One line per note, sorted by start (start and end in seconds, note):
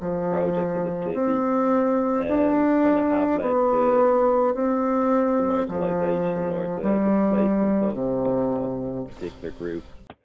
0.00 1.13 F3
1.13 2.26 C4
2.27 3.41 D4
3.41 4.54 B3
4.54 5.67 C4
5.68 6.81 F3
6.82 7.93 G3
7.93 9.06 C3